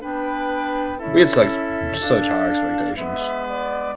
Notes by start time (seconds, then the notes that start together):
0.00 B3 D4 B4 G5
0.98 C#4 E4 A4 E5
1.97 D4 F5
2.96 G#3 B3 B4 E5
3.48 D5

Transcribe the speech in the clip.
We had such such high expectations.